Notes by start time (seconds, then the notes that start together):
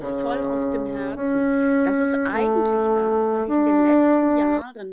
0.00 C#3
1.15 C#4
2.32 A3
3.47 D4